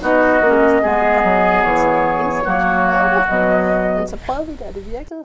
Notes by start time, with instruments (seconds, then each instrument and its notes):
0.00 bassoon B3, clarinet D#4, oboe F#4, flute D#5
0.41 bassoon A#3, clarinet C#4
0.82 bassoon G#3, clarinet B3, oboe G#4
1.23 bassoon F#3
1.63 bassoon E3, flute C#5
2.44 bassoon F#3, clarinet A#3, oboe F#4
3.27 bassoon B2, clarinet F#3, flute D#5